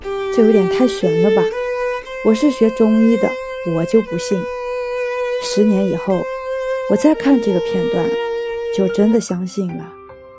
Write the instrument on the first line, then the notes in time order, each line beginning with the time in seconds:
violin
0.03 G4
1.01 A4
1.51 B4
2.05 C5
4.05 B4
6.11 C5
7.12 A#4